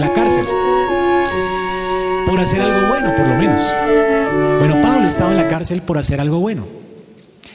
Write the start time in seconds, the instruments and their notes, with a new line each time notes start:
0.00 tuba C#4, viola F4, oboe C#5, flute G#5
0.23 tuba B3
0.45 tuba A#3, viola F#4, flute A#5
0.64 tuba B3
0.87 tuba C#4, viola F4, flute G#5
1.30 tuba F#3, viola F#4, flute A#5
2.56 tuba B3, oboe D5, flute G5
2.99 tuba C#4, viola E4, oboe A4
3.43 tuba D4, flute F#5
3.64 viola D4
3.85 tuba A3, flute E5
4.06 viola C#4
4.25 tuba D3, viola F#4, flute D5
4.69 tuba D4, viola D4, flute F#5
5.12 tuba C#4, viola E4, flute E5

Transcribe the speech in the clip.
la cárcel, por hacer algo bueno, por lo menos. Bueno, Pablo estaba en la cárcel por hacer algo bueno.